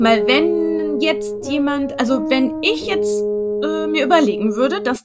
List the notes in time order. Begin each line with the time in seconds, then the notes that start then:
0.00 G#3
1.43 C#4
2.09 D#4
2.81 G#3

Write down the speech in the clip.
mal, wenn jetzt jemand, also wenn ich jetzt äh, mir überlegen würde, dass